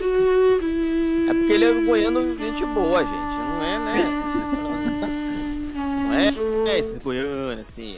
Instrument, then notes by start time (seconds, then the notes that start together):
viola
0.00 F#4
0.60 E4
2.38 D4
5.75 C#4
6.36 A3